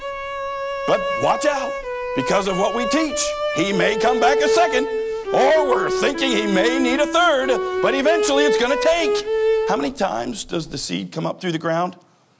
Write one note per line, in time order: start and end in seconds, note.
0.00 1.83 C#5
1.83 2.45 B4
2.46 3.08 C#5
3.08 3.70 D5
3.70 5.24 A4
5.24 5.54 G4
5.54 6.13 F#4
6.13 7.37 E4
7.41 8.02 F#4
8.03 8.33 G#4
8.33 8.63 A4
8.64 8.95 B4
8.99 9.25 G#4
9.25 9.87 A4